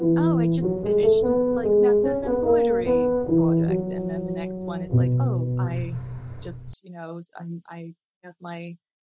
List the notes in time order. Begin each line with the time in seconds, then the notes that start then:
0.00 E3
0.63 F#3
0.83 G#3
1.02 A3
1.22 B3
1.63 G#3
2.03 C#4
2.26 B3
2.44 A#3
2.86 B3
3.27 E3
3.67 F#3
4.92 B2